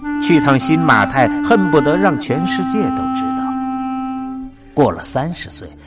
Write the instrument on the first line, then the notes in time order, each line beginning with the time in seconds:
clarinet
0.00 D4
0.56 C4
1.14 D4
2.25 C4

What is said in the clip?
去趟新马泰恨不得让全世界都知道。过了三十岁，